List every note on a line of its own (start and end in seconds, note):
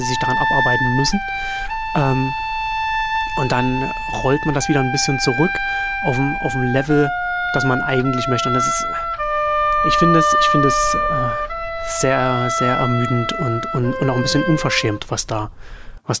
0.00 1.11 A5
1.11 1.68 G5
1.68 4.57 A5
4.59 6.88 G5
6.88 8.03 F5
8.03 9.17 E5
9.17 11.48 D5
11.48 13.79 E5
13.83 14.98 C5